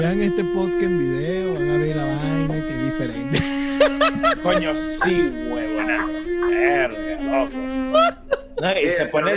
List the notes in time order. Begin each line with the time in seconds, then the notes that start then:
0.00 F4
1.25 F#4
1.57 F4
1.88 D#4
2.20 C#4
2.49 D#4
3.13 C#4
4.36 D#4
5.02 F4
5.31 D#4
6.25 F4
6.91 D#4
7.18 C#4
7.51 C4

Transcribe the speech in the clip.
vean este podcast en video, van a ver la vaina que es diferente. Coño, sí, huevonado. Verga, loco. No, y Eh, se pone